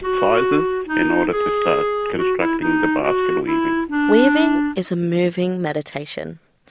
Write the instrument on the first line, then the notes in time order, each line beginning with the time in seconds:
clarinet
0.01 F#4
0.85 D#4
1.29 G#4
2.16 F#4
2.38 E4
2.59 D#4
3.00 F#4
3.43 E4
3.88 D4